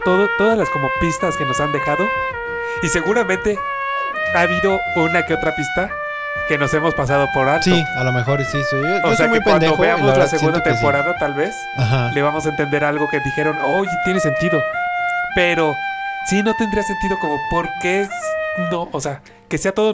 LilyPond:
\new Staff \with { instrumentName = "trumpet" } { \time 4/4 \tempo 4 = 102 ais'4 c''4 cis''4 c''4 | ais'2 cis''4 dis''4 | f''4 fis''4 d''2 | g''4 fis''4 e''8 d''8 f''4 |
g''2 f''4 g''4~ | g''2 gis''4 g''8 f''8 | dis''4 f''4 g''2 | a''2 g''8. f''16 dis''4 | }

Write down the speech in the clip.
todo, todas las como pistas que nos han dejado. Y seguramente ha habido una que otra pista que nos hemos pasado por alto. Sí, a lo mejor sí. Yo, yo O sea soy muy que cuando pendejo. veamos la, segunda sí. temporada, tal vez, Ajá. le vamos a entender algo que dijeron, oye, tiene sentido. Pero sí no tendría sentido como por qué no, o sea, que sea todo